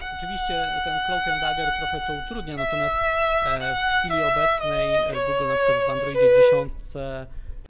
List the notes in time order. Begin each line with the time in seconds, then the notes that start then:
0.00 F#5
2.57 E5
3.60 F#5
4.09 E5
4.60 D#5
5.13 C#5
6.14 B4